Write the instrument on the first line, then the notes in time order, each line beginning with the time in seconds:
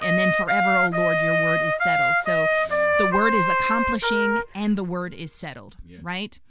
trumpet
0.00 D#5
0.47 F5
0.92 D#5
1.79 F5
2.25 D#5
2.69 D5
3.11 C5
4.02 A#4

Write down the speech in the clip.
And then forever, O Lord, your word is settled. So Amen. the word is accomplishing and the word is settled, right?